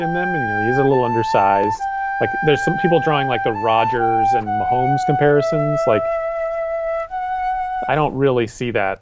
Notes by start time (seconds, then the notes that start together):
0.00 G5
0.89 A5
1.78 G5
3.53 A5
3.98 G5
4.44 F#5
5.31 E5
7.07 F#5